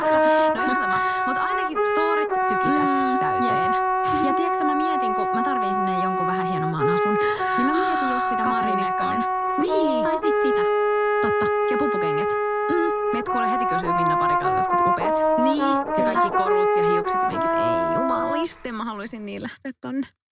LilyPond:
\new Staff \with { instrumentName = "trombone" } { \time 4/4 \tempo 4 = 104 dis'4 fis'2 gis'4 | fis'1~ | fis'2.~ fis'8. gis'16~ | gis'8. fis'2.~ fis'16~ |
fis'8. dis'4 gis'2~ gis'16~ | gis'2. fis'4 | f'4 fis'8 f'8 dis'4 cis'8 dis'8 | f'16 fis'16 gis'4 fis'8 e'2 | }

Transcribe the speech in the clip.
No ihan sama. Mutta ainakin storit tykität Mm, täyteen. jep. Ja tiedätkö, mä mietin, kun mä tarviin sinne jonkun vähän hienomman asun, niin mä mietin just sitä Katri Mari Meskonen. Mekon. Niin. Niin, tai sit sitä. Totta. Ja pupukengät. Mm. Meet kuule heti kysyy Minna Parikalta jotkut upeat. Niin, Ja kyllä. kaikki korut ja hiukset ja menkit. Ei jumaliste, mä haluaisin niin lähteä tonne.